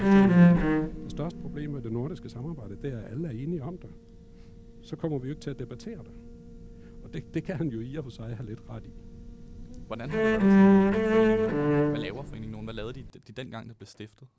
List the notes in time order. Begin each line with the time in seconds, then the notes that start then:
0.00 G3
0.27 F3
0.60 D#3
0.85 A#3
10.11 A3
10.39 G3
10.92 A3
11.52 D3